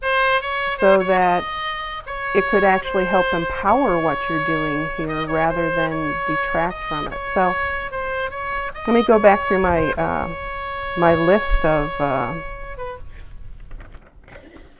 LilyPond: \new Staff \with { instrumentName = "oboe" } { \time 4/4 \tempo 4 = 148 c''4 cis''4 c''8 cis''8 dis''4~ | dis''4 cis''2 c''4~ | c''4 cis''2.~ | cis''8 dis''8 cis''8 c''4 cis''4.~ |
cis''8 dis''4 cis''2 c''8~ | c''8 cis''4 dis''4 cis''4. | c''8 cis''2.~ cis''8~ | cis''2.~ cis''8 b'8 | }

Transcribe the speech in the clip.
so that it could actually help empower what you're doing here rather than detract from it. So let me go back through my, uh, my list of. Uh,